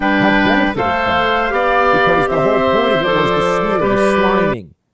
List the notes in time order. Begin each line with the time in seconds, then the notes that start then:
0.00 G3 D4 B4 G5
0.74 A3 A4 C5 F5
1.49 B3 G4 D5
2.27 C4 C5 E5
3.03 F3 A4 D5
3.80 G3 G4 B4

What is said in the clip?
have benefited from that because the whole point of it was the smear, the sliming,